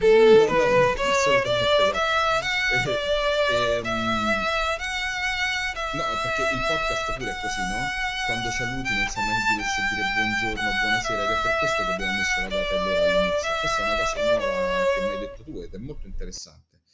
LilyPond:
\new Staff \with { instrumentName = "violin" } { \time 4/4 \tempo 4 = 125 a'4 b'4 cis''4 d''4 | e''4 fis''4 d''2 | e''2 fis''2 | e''2. fis''4~ |
fis''2~ fis''8 g''8 a''4 | g''2 fis''4 e''4~ | e''4 fis''4 d''2 | e''4. d''8 cis''2 | }